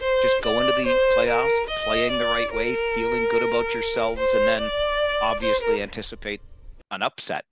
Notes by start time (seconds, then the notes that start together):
0.00 C5
0.43 D5
0.84 C5
1.25 A#4
1.67 D#5
2.09 D5
2.50 A#4
4.15 C5
4.57 D5
5.40 C5
5.60 A#4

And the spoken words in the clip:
just go into the playoffs, playing the right way, feeling good about yourselves, and then obviously anticipate an upset.